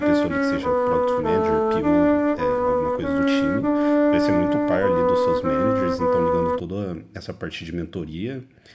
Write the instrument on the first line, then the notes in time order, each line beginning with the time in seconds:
bassoon
0.00 D4
0.28 C#4
0.62 B3
1.22 A3
1.81 D4
2.37 B3
3.02 C#4
3.61 D4
4.81 B3
5.42 C4
5.98 B3